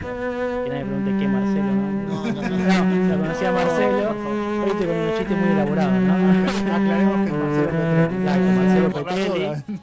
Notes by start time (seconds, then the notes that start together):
0.02 B3
0.81 G3
2.43 F#3
3.27 B3
4.02 G#3
4.85 A3
5.26 G3
5.68 F#3
6.48 G3
7.28 D3
7.70 E3
8.10 F#3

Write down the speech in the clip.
Claro. Que nadie pregunte qué Marcelo, ¿no? No, no, no. No, la conocía a favor, Marcelo. favor. Hoy estoy con unos chistes muy elaborados, ¿no? Acla- aclaremos que es Marcelo Petrelli. Exacto, Marcelo Petrelli.